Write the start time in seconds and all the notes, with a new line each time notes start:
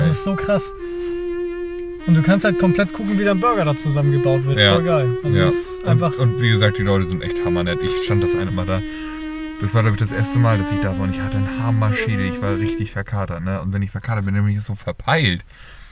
0.00 G4
0.78 F4
1.99 D#4
2.41 F4
2.84 D#4
4.02 F4
4.43 F#4
5.23 F4
5.65 F#4
7.24 F4
7.67 F#4
8.05 F4
8.45 D#4
10.07 C#4
10.49 D4
10.88 C4
11.87 B3
11.97 A3
12.09 B3
12.46 E4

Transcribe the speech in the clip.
Das ist so krass. Und du kannst halt komplett gucken, wie dein Burger da zusammengebaut wird. Ja. Voll geil. Also ja. ist einfach. Und, und wie gesagt, die Leute sind echt hammernett. Ich stand das eine Mal da. Das war, glaube ich, das erste Mal, dass ich da war und ich hatte einen Hammer-Schädel. Ich war richtig verkatert, ne? Und wenn ich verkatert bin, dann bin ich so verpeilt.